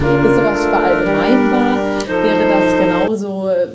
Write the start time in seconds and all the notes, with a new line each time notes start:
0.00 A#3 D4 F4 A#4
0.53 A3
1.03 G3 G4
2.06 F3 D#4 A4 C5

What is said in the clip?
Ist sowas verallgemeinbar? Wäre das genauso,